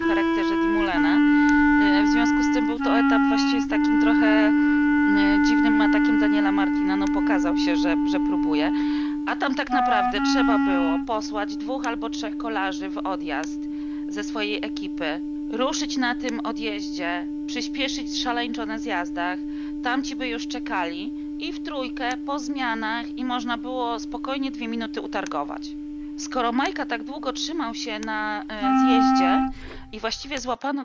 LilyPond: \new Staff \with { instrumentName = "clarinet" } { \time 4/4 \tempo 4 = 65 e'4 d'2 cis'4 | d'1~ | d'2~ d'8 b8 cis'4 | d'1~ |
d'1~ | d'1~ | d'1~ | d'2. c'4 | }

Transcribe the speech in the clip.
w charakterze Dimulena. E, w związku z tym był to etap właściwie z takim trochę dziwnym atakiem Daniela Martina. No pokazał się, że, że próbuje. A tam tak naprawdę trzeba było posłać dwóch albo trzech kolarzy w odjazd ze swojej ekipy ruszyć na tym odjeździe, przyspieszyć szaleńczo na zjazdach, tamci by już czekali i w trójkę po zmianach i można było spokojnie dwie minuty utargować. Skoro Majka tak długo trzymał się na e, zjeździe i właściwie złapano